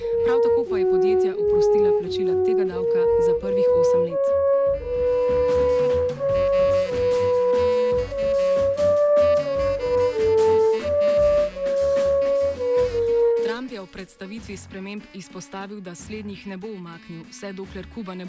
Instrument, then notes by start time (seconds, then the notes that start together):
horn
0.00 A#4
0.66 F#4
1.33 G#4
2.02 F#4
2.72 A#4
3.41 B4
4.08 C#5
4.80 B4
6.17 C#5
6.86 B4
8.08 C#5
8.76 D5
9.44 C#5
9.79 B4
10.12 A4
10.81 D5
11.53 C#5
12.56 B4
12.91 A#4